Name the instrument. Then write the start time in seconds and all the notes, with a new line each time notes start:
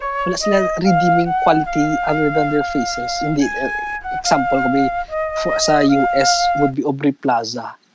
flute
0.00 C#5
0.39 D#5
0.83 F5
1.24 F#5
1.65 F5
3.39 G#5
4.02 F#5
4.23 F5
5.08 D#5
5.88 F5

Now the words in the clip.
wala sila redeeming quality other than their faces. Hindi eh, example ko for, sa US would be Aubrey Plaza